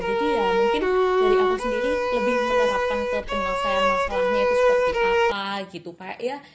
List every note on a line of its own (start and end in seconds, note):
0.00 0.81 A#4
0.81 1.58 F#4
1.58 3.23 B4
3.27 4.09 C#5
4.11 4.92 B4
4.92 5.32 A#4